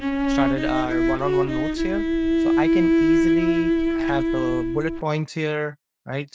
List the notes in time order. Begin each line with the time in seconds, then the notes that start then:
0.00 C#4
0.57 D#4
0.89 E4
1.20 F#4
1.47 D#4
1.77 E4